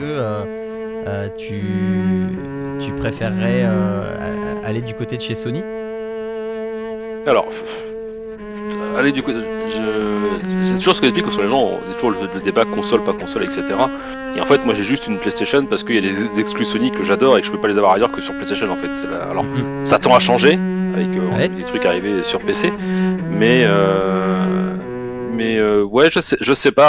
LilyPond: \new Staff \with { instrumentName = "cello" } { \time 4/4 \tempo 4 = 75 a2 fis4 cis4 | fis4 gis4 a2~ | a2~ a8 gis4 a8~ | a8 gis8 fis8 gis4 ais4 gis8~ |
gis8 cis'4 c'4 ais4 gis8~ | gis2~ gis8 cis'4. | cis4 fis2 b8 ais8 | gis8 fis8 e4 fis4 b,4 | }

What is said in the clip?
euh, euh, tu, tu préférerais euh, aller du côté de chez Sony? Alors, allez du je... c'est toujours ce que j'explique sur les gens, toujours le, le débat console, pas console, etc. Et en fait, moi j'ai juste une PlayStation parce qu'il y a des exclus Sony que j'adore et que je peux pas les avoir ailleurs que sur PlayStation en fait. La- Alors, Mm, mm. ça tend à changer, avec euh, on a vu des trucs arriver sur PC, mais euh, mais euh, ouais, je sais, je sais pas.